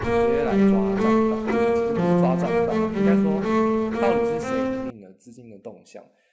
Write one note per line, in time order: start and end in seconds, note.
0.03 0.48 A#3
0.48 0.97 G3
0.99 1.48 A3
1.50 1.96 A#3
1.96 2.45 F3
2.45 2.69 A#3
2.70 2.94 A3
2.94 3.43 G3
3.43 3.93 A3
3.93 4.42 A#3
4.42 4.90 C4